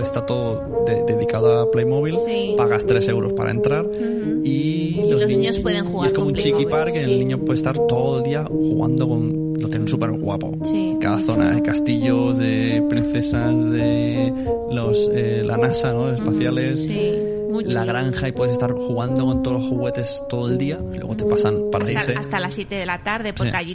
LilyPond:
\new Staff \with { instrumentName = "tuba" } { \time 4/4 \tempo 4 = 85 cis'4 ais4 a4 ais8 gis8 | g4 gis4 dis4 gis8 g8 | f8 g8 gis8 ais8 g8 dis8 ais4 | dis2. dis'4 |
d'4 c'4 d'4 dis'8 d'8 | c'8 ais8 gis4 ais4 dis4 | gis4 fis4 b4 c'4 | cis'4 fis4 gis4 cis4 | }